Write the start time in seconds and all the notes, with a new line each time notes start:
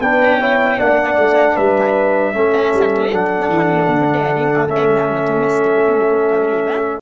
0.00 B3 D4 B4 G5
0.38 E4 C#5
0.78 A#3 D4 D5 F#5
1.17 A3
1.56 G3 B4 E5
2.33 A3 C#4 A4
2.73 G3
3.12 F#3 D4 F#5
3.48 E3
3.87 D3
4.68 A3 C#4 E5